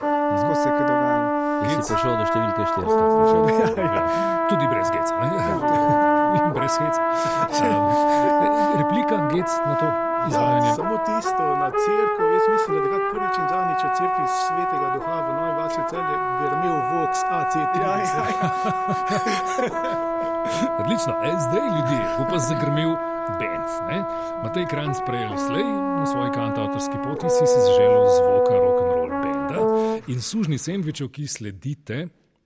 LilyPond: \new Staff \with { instrumentName = "trombone" } { \time 4/4 \tempo 4 = 64 d'2 e'4 a4 | e'2 d'4 e'4 | d'2 e'4 d'8 e'8 | fis'8 gis'8 a'8 g'8 fis'2 |
e'4 fis'2.~ | fis'4 e'2.~ | e'2~ e'8 fis'8 cis'4~ | cis'4 b2 cis'8 a8 | }